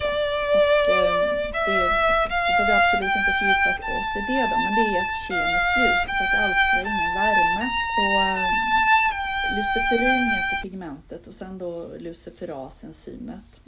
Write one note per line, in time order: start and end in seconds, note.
0.00 1.51 D5
1.53 2.29 E5
2.29 3.01 F5
3.01 3.77 G5
3.81 5.30 A5
5.30 6.06 F5
6.07 6.83 G5
6.84 7.60 A5
7.60 8.36 A#5
8.36 9.11 A5
9.11 10.63 G5